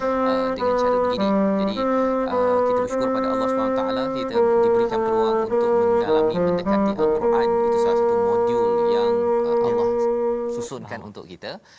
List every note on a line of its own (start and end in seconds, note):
0.00 0.57 C4
0.58 1.16 B3
1.16 1.74 G3
1.75 2.29 C4
2.29 2.86 B3
2.88 4.32 C4
4.32 4.89 A#3
4.89 5.46 A3
5.48 6.05 A#3
6.05 6.33 D#3
6.33 6.61 F3
6.64 6.93 G3
6.97 7.20 D#3
7.20 10.66 A#3